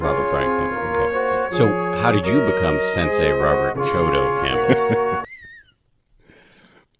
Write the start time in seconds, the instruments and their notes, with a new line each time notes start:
0.00 tuba C#4, trombone F4, horn G#4, trumpet C#5
0.39 tuba C4
0.72 tuba A#3, horn A#4
1.12 trombone F#4, horn C5
1.49 tuba F3, trombone G#4, horn C#5
2.23 tuba F#3, trombone A#4, trumpet D#5
2.98 tuba G#3, trombone G#4, horn C5
3.38 trombone F#4
3.74 tuba C#3, trombone F4, horn G#4, trumpet C#5
4.48 tuba A#3, trombone F#4, horn A#4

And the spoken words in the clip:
Robert yeah. Brian Campbell. Okay. yeah. So, how did you become Sensei Robert Chodo Campbell?